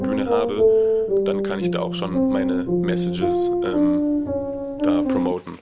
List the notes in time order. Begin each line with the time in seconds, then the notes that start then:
0.00 C4
0.26 A#3
0.57 A3
1.08 G3
1.60 F3
2.12 C4
2.66 F3
3.21 F4
3.72 D4
4.26 C#4
4.79 D4
5.04 C4